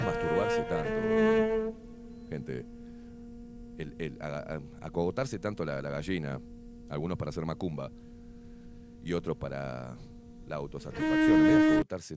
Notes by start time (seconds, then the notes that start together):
0.00 A#3
0.84 A3
1.69 A#3
10.99 D#4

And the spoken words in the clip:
masturbarse tanto, gente, el, el- acogotarse tanto la, gallina, algunos para hacer macumba y otros para la autosatisfacción, en vez de acogotarse,